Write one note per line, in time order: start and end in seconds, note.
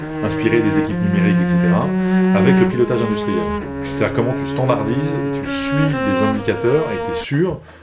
0.00 0.90 D#3
0.90 1.81 F3
1.82 2.70 F#3
2.70 3.61 G#3
3.63 5.45 C#3
5.45 5.90 C#4
5.91 6.35 C4
6.35 7.24 A#3